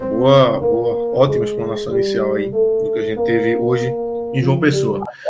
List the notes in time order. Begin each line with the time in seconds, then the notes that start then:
0.00 C4
0.61 A#3
1.26 G#3
1.89 G3
2.52 A3
3.16 A#3
4.41 F3
4.72 G3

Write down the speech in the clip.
Boa, boa, ótima explanação inicial aí do que a gente teve hoje em João Pessoa.